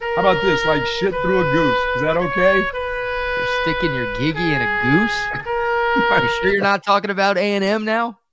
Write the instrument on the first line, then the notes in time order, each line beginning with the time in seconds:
oboe
0.00 A#4
1.11 B4
2.20 C#5
2.73 B4
4.34 G#4
5.45 A#4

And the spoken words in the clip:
How about this? Like shit through a goose. Is that okay? You're sticking your gigi in a goose. Are you sure you're not talking about A and M now?